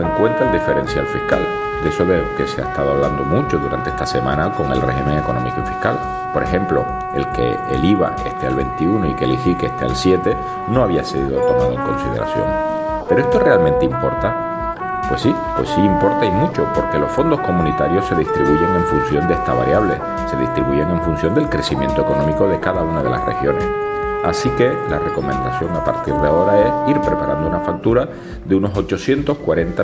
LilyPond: \new Staff \with { instrumentName = "trombone" } { \time 4/4 \tempo 4 = 69 dis'4 gis'2 fis'4~ | fis'1~ | fis'1~ | fis'4 b8 cis'8 dis'4 b4 |
e'4 fis'8 e'8 d'4 e'4 | fis'4 a'4 fis'4 e'4~ | e'4 dis'4 e'8 fis'8 gis'4~ | gis'4 fis'8 e'8 d'2 | }